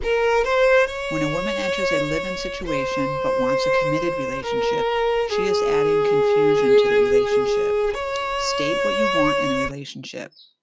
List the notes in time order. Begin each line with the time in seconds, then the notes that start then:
0.02 A#4
0.44 C5
0.86 C#5
2.66 C5
4.42 A#4
5.29 G#4
7.94 C#5